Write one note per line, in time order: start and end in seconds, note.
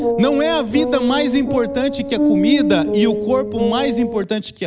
0.00 0.71 A#3
0.73 1.43 B3
1.46 2.15 C#4
2.15 2.85 D4
2.85 3.55 G#3
3.55 4.24 A#3